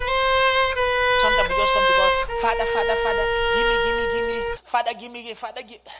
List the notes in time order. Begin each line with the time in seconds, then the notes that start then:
0.00 C5
0.75 B4
1.48 C5
2.28 A#4